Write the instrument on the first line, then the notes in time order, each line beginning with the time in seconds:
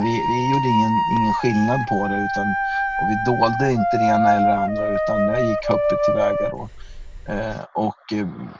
flute
0.00 A#5
1.38 G#5
1.86 G5
3.75 F5
4.67 D#5
5.62 D5